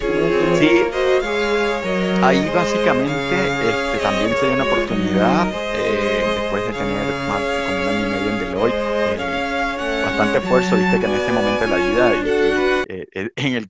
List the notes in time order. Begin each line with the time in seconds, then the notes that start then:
0.00 C#4 F4 G#4 C#5
0.30 C4
0.60 A#3 A#4
0.91 F#4 C5 D#5
1.20 G#3 G#4 C#5 F5
1.83 F#3 A#4 D#5
2.45 G#3 G#4 C5
3.03 C#3 C#5 F5
3.67 C#4
3.98 C4 D#5
4.25 C#5
4.32 A#3
4.57 G#3 F#4
4.73 F4
4.87 F#3 D#4 D#5
5.20 C5
5.36 A#4
5.51 G#3 G#4 C5
6.71 C#3 C#5 F5
7.34 C#4
8.55 G#3 C5 D#5
9.17 C#4 C#5 F5
9.77 A3 C#4 F#5
10.11 G#3
10.43 F#3 F#4 A5
11.00 B3 D5 G#5
11.62 C#4 F4 C#5
11.96 D4
12.23 F#4 A4 F#5
12.54 B4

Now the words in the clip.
¿Cómo, cómo, sí. Ahí básicamente este, también se dio una oportunidad eh, después de tener como un año y medio en Deloitte. Eh, bastante esfuerzo, viste que en ese momento de la vida y, eh, eh, en el